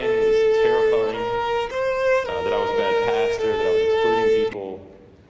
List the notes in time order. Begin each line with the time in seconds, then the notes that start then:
0.00 A4
1.13 A#4
1.70 C5
2.25 A#4
3.38 A4